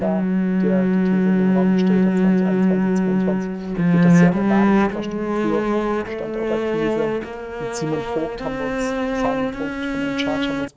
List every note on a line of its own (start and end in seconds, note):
0.00 3.75 F#3
3.77 4.32 F3
4.32 4.90 G3
4.90 6.05 G#3
6.06 7.21 A3
7.23 8.38 A#3
8.38 9.53 C4
9.53 10.68 C#4